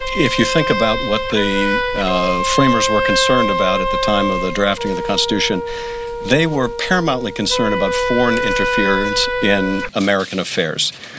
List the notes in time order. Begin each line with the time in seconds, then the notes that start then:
0.00 C5
1.35 B4
2.06 C5
4.76 A#4
7.49 B4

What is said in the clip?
If you think about what the uh, framers were concerned about at the time of the drafting of the Constitution, they were paramountly concerned about foreign interference in American affairs.